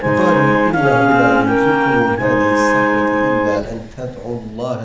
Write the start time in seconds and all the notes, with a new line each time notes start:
0.00 G#3 D#4 C5 G#5
0.72 C#4 G#4 F5
1.11 C4
1.45 A#3 A#4 G5
2.16 G#3 D#4 C5 G#5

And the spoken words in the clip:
فقالوا إنه لا ينجيكم من هذه الصخرة إلا أن تدعوا الله